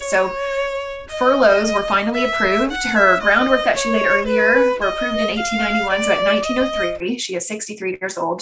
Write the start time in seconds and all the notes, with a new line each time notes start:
0.00 C#5
1.09 D#5
2.13 E5
2.70 F#5
2.95 E5
3.20 D#5
3.74 C#5
4.25 B4
4.81 D#5
5.36 F5
5.89 D5
6.42 D#5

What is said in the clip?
So furloughs were finally approved. Her groundwork that she laid earlier were approved in 1891. So at 1903, she is 63 years old.